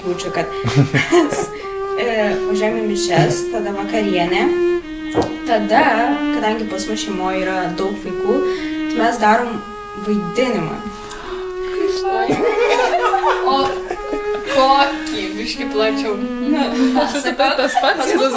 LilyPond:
\new Staff \with { instrumentName = "viola" } { \time 4/4 \tempo 4 = 112 g'2 gis'4 g'4 | fis'4 f'2 dis'4 | f'4 dis'2 d'4 | dis'2. fis'4 |
dis'4 gis'2.~ | gis'4 fis'2 gis'4 | fis'2 gis'4 dis'4~ | dis'4 cis'4 b4 ais4 | }